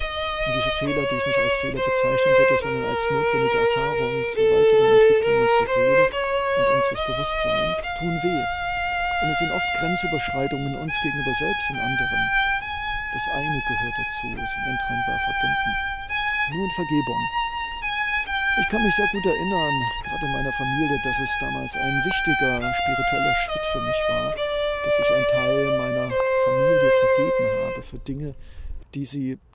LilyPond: \new Staff \with { instrumentName = "violin" } { \time 4/4 \tempo 4 = 69 dis''4 cis''4 c''4 ais'4~ | ais'4 a'4 ais'8 c''8 cis''4 | dis''4 f''2.~ | f''8 gis''4 g''4 gis''4.~ |
gis''8 g''2 gis''8 ais''4~ | ais''8 gis''8 g''8 gis''8 ais''4 gis''4~ | gis''4 g''4 f''4 dis''4 | d''2 c''2 | }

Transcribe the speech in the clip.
Und diese Fehler, die ich nicht als Fehler bezeichnen würde, sondern als notwendige Erfahrung zur weiteren Entwicklung unserer Seele und unseres Bewusstseins, tun weh. Und es sind oft Grenzüberschreitungen uns gegenüber selbst und anderen. Das eine gehört dazu, ist unentrennbar verbunden. Nun Vergebung. Ich kann mich sehr gut erinnern, gerade in meiner Familie, dass es damals ein wichtiger spiritueller Schritt für mich war, dass ich einen Teil meiner Familie vergeben habe für Dinge, die sie